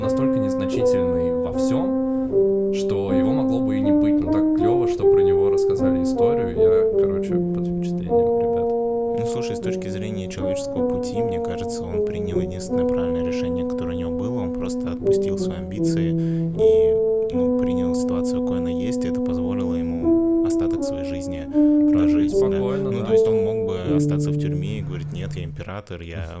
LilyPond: \new Staff \with { instrumentName = "tuba" } { \time 4/4 \tempo 4 = 78 c'4 b4 c'4 g4 | c'4 d'8 dis'8 f'8 g'4 c'8 | ais8 a8 g8 f4 ais4.~ | ais8 fis4 cis'8 b8 ais4 gis8 |
fis8 b2. g8 | fis8 e4 a4 b4.~ | b2 e'4 cis'4 | d'4 g4 a4 d4 | }